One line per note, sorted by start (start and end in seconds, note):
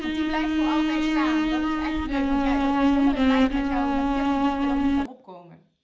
0.00 2.09 D#4
2.10 3.15 C#4
3.15 3.49 C4
3.50 5.05 C#4